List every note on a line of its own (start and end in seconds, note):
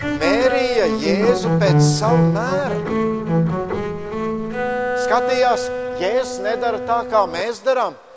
0.01 0.20 D4
0.20 0.41 C#4
0.42 0.82 B3
0.82 1.02 A3
1.02 1.23 G3
1.25 1.44 F#3
1.44 1.64 E3
1.64 2.05 D3
2.06 2.45 E3
2.45 2.65 F#3
2.66 2.86 G#3
2.88 3.27 A3
3.27 3.48 E3
3.50 3.70 F#3
3.73 4.11 G#3
4.11 4.52 A3
4.52 7.40 B3